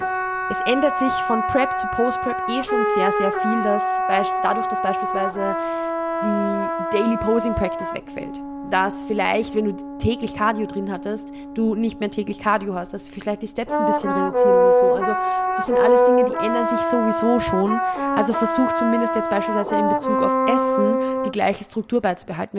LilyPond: \new Staff \with { instrumentName = "trombone" } { \time 4/4 \tempo 4 = 90 fis'1 | gis'4 fis'2. | e'1 | cis'1~ |
cis'1~ | cis'8 d'8 cis'8 b4 fis'4 b8~ | b8 e'2 fis'8 cis'8 e'8~ | e'4. d'8 c'2 | }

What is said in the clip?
Es ändert sich von Prep zu Post-Prep eh schon sehr, sehr viel, dass dadurch, dass beispielsweise die Daily Posing Practice wegfällt dass vielleicht, wenn du täglich Cardio drin hattest, du nicht mehr täglich Cardio hast, dass vielleicht die Steps ein bisschen reduzieren oder so. Also das sind alles Dinge, die ändern sich sowieso schon. Also versuch zumindest jetzt beispielsweise in Bezug auf Essen die gleiche Struktur beizubehalten.